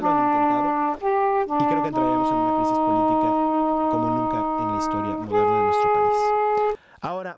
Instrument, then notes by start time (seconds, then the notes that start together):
saxophone
0.00 D4
1.00 G4
1.46 D4
1.89 D#4
5.30 G#4